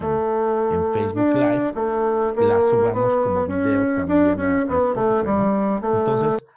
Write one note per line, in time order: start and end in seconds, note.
0.00 1.14 A3
1.14 1.72 D4
1.75 2.33 A3
2.35 2.92 A#3
2.92 3.47 B3
3.47 4.06 C#4
4.08 4.36 D4
4.36 4.65 C#4
4.68 4.95 B3
4.95 5.24 A3
5.24 5.81 G3
5.81 6.39 A3